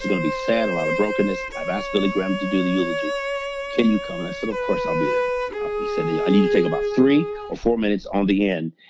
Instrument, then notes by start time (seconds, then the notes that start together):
violin
0.00 C5
1.51 C#5
4.50 B4
5.52 G#4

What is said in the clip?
is going to be sad, a lot of brokenness. I've asked Billy Graham to do the eulogy. Can you come?" And I said, "Of course, I'll be there." Uh, he said, "I need you to take about three or four minutes on the end